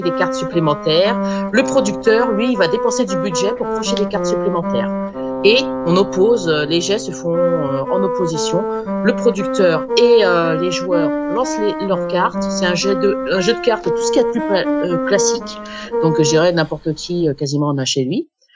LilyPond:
\new Staff \with { instrumentName = "bassoon" } { \time 4/4 \tempo 4 = 117 c'4 gis4 g4 c4 | c'4 b4 c'8 b8 a8 g8 | f4 g4 c2~ | c2~ c16 c'4 b8.~ |
b16 a4 g4 c'4 ais8.~ | ais16 c'4 d'4 dis'4 f8. | g4 c'4 f'4 ais4 | dis'8 d'8 c'8 ais8 gis4 ais4 | }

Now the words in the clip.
des cartes supplémentaires. Le producteur, lui, il va dépenser du budget pour piocher des cartes supplémentaires. Et on oppose, euh, les jets se font euh, en opposition le producteur et euh, les joueurs lancent les, leurs cartes. C'est un jeu de un jeu de cartes tout ce qu'il y a de plus euh, classique. Donc je dirais n'importe qui euh, quasiment en a chez lui.